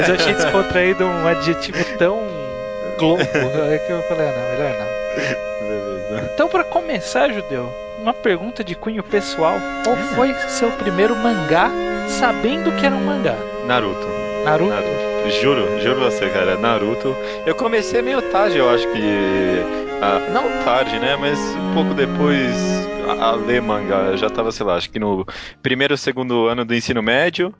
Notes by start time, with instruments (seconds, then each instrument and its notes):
0.00 cello C4, viola A4, violin D#5 F#5
0.83 cello C#4, viola G#4, violin C#5 E5
1.69 cello G#3, violin C5 D#5
9.09 cello C#4, violin C#5 F5
10.37 cello C4
10.76 cello A#3, viola C#4, violin F#5
11.21 viola D#4
11.59 cello G#3, viola F4, violin F5
12.06 viola C#4
12.45 cello G3, viola A#4, violin E5
12.91 violin D#5
13.29 cello G#3, viola G#4, violin C5
17.75 viola F#4
18.17 cello A#3, viola F4, violin C#5
18.62 violin A#4
19.00 cello C4, viola D#4, violin D#5
19.47 violin G#4
19.85 viola C#4, cello C#4, violin F5
20.29 cello C4
20.69 cello A#3, violin A#4
21.15 cello G#3
21.53 cello F#3, violin D#5
21.98 cello F3, violin G#4
22.40 cello F#3
22.82 cello G#3
23.68 viola C4
24.09 violin F#4